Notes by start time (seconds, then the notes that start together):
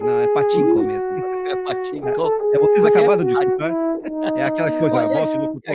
0.00 G#4
0.77 F#4
2.01 G#4
2.23 A4
2.39 G#4
3.19 F#4
3.60 E4
4.02 D#4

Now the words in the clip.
Não, é Patinco mesmo. É Patinco. É, vocês Como é que é? acabaram de escutar? É aquela coisa, a Olha, voz de É, locutor.